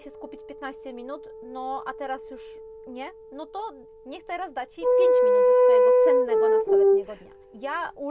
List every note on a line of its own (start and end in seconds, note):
0.00 4.81 A4
4.81 6.28 B4
6.28 6.65 A4
6.67 7.04 G4